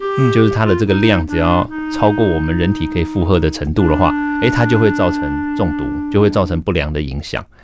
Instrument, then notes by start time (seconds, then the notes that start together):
clarinet
0.00 G4
0.62 F4
0.85 D#4
1.25 D4
1.67 D#4
3.73 D4